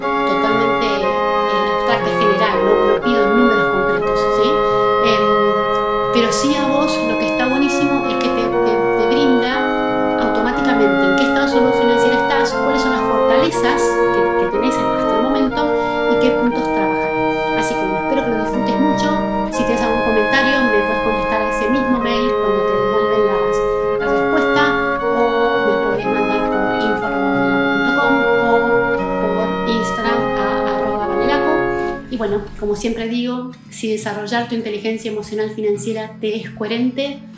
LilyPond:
<<
  \new Staff \with { instrumentName = "oboe" } { \time 4/4 \tempo 4 = 60 f''4 dis''4 cis''8 dis''8 f''4 | dis''2~ dis''8 gis''4.~ | gis''8 fis''2 f''4 fis''8~ | fis''8 f''8 dis''8 cis''4 dis''4 f''8~ |
f''8 g''2 ais''4 gis''8~ | gis''2 dis''2 | f''4 fis''4 gis''8 fis''8 f''4~ | f''4 dis''2 cis''4 | }
  \new Staff \with { instrumentName = "saxophone" } { \time 4/4 cis''4 c''4 cis''8 c''8 cis''4 | c''2.~ c''8 cis''8~ | cis''4. gis'2 ais'8~ | ais'8 c''4 ais'4. a'16 gis'16 ais'8~ |
ais'2.~ ais'8 c''8~ | c''1 | cis''2 gis'2 | ais'2 gis'2 | }
  \new Staff \with { instrumentName = "horn" } { \time 4/4 gis'2~ gis'8 fis'8 gis'4~ | gis'2~ gis'8 dis'4 f'8~ | f'4. dis'4 cis'4.~ | cis'8 c'4 f'4 dis'4 d'8~ |
d'8 dis'2.~ dis'8~ | dis'2 gis'2~ | gis'4 cis'4 dis'4 cis'4~ | cis'2 c'4 f'4 | }
  \new Staff \with { instrumentName = "bassoon" } { \time 4/4 cis'4 gis4 f8 dis8 cis4 | gis2.~ gis8 cis'8 | c'8 ais4 c'4 cis'4 ais8~ | ais8 a4 ais4 c'4 ais8~ |
ais8 dis'2 g4 gis8~ | gis1 | cis'4 ais4 c'4 cis'4 | ais4 fis4 gis4 cis4 | }
>>